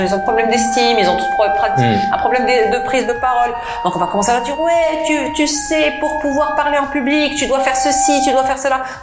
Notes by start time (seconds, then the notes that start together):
0.00 G5
3.00 G#5
3.52 A#5
5.53 G#5
7.53 G5